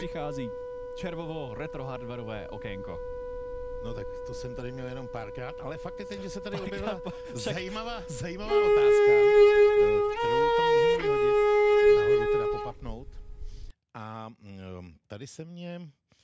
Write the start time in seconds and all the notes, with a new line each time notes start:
0.00 B4
8.48 G#4
10.15 A#4
11.01 G#4